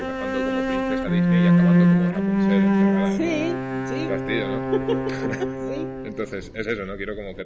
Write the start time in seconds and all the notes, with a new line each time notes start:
0.00 C4
1.07 F3
2.13 G3
3.18 C3